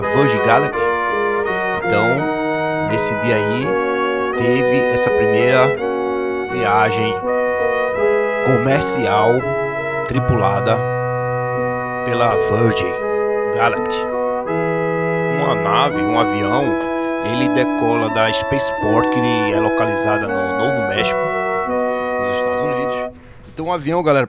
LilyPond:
<<
  \new Staff \with { instrumentName = "trumpet" } { \time 4/4 \tempo 4 = 83 dis''4 d''4 dis''8 f''8 fis''4 | b'4 cis''4 dis''4. e''8 | fis''2 dis''4 e''4 | fis''4 e''4 dis''2~ |
dis''1 | e''2 fis''4 gis''4~ | gis''4 a''2 gis''4 | fis''4 e''4 dis''2 | }
  \new Staff \with { instrumentName = "horn" } { \time 4/4 b'4 ais'2. | gis'4 fis'2 gis'4 | fis'4 ais'4 b'2 | ais'4 gis'8 ais'8 b'2~ |
b'1~ | b'1~ | b'4 cis''4 b'2 | cis''4 b'8 ais'8 b'2 | }
  \new Staff \with { instrumentName = "trombone" } { \time 4/4 gis'8 fis'8 f'4 fis'8 ais8 dis'4~ | dis'4 cis'4 b2 | cis'4 fis'2 gis'4 | cis'8 dis'8 e'4 fis'2~ |
fis'2 gis'4 a'8 fis'8 | gis'2 fis'4 e'4~ | e'2 fis'4 e'4 | cis'4 fis'2. | }
  \new Staff \with { instrumentName = "tuba" } { \time 4/4 gis4 ais8 gis8 fis8 f8 dis4 | gis4 ais4 b4 gis4 | ais4 fis4 b8 ais8 gis4 | fis4 cis4 b,2 |
b4 a4 gis4 b4 | e2 dis'4 e'4 | d'4 cis'4 dis'4 e'4 | ais4 fis4 b2 | }
>>